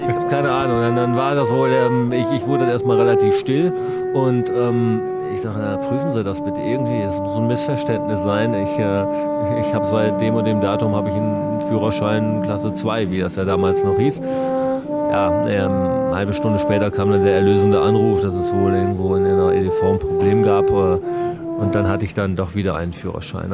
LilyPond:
\new Staff \with { instrumentName = "horn" } { \time 4/4 \tempo 4 = 87 f'2 ais'4 e'8 f'8 | g'4 fis'2. | cis'4 d'2.~ | d'1~ |
d'2.~ d'8 g'8~ | g'8 c'4 d'4 c'4 d'8~ | d'8 g'2 f'4 g'8~ | g'8 a'8 g'4. f'8 e'4 | }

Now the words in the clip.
Ich habe keine Ahnung. Dann, dann war das wohl, ähm, ich, ich wurde dann erstmal relativ still und ähm, ich sage, prüfen Sie das bitte irgendwie. Es muss ein Missverständnis sein. Ich, äh, ich habe seit dem und dem Datum habe ich einen Führerschein Klasse 2, wie das ja damals noch hieß. Ja, ähm, eine halbe Stunde später kam dann der erlösende Anruf, dass es wohl irgendwo in einer EDV ein Problem gab. Äh, und dann hatte ich dann doch wieder einen Führerschein.